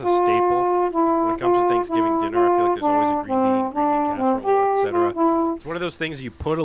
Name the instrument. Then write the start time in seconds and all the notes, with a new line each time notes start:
saxophone
0.00 F4
0.90 E4
1.38 F4
1.86 E4
2.30 F4
2.78 D4
3.25 C4
3.72 D4
4.16 C4
4.42 G4
4.88 F4
5.12 E4